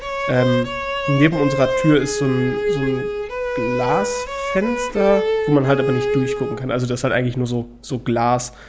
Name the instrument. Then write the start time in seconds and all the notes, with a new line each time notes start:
violin
0.00 C#5
0.34 C5
0.64 C#5
1.31 C5
1.98 G#4
3.29 B4
4.26 C#5
4.60 B4
4.94 A4
5.63 G#4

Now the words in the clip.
ähm, neben unserer Tür ist so ein, so ein Glasfenster, wo man halt aber nicht durchgucken kann. Also das ist halt eigentlich nur so, so Glas